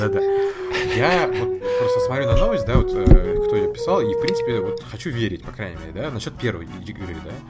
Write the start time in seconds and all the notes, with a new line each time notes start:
0.00 G4
0.55 F#4
1.61 B4
2.12 C#5
2.69 F#4
3.20 G#4
3.77 A#4